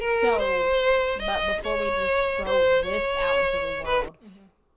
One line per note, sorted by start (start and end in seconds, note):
0.00 0.38 A#4
0.38 1.19 C5
1.19 1.59 D#5
1.63 2.45 C#5
2.46 2.82 C5
2.82 3.84 C#5
3.84 4.04 B4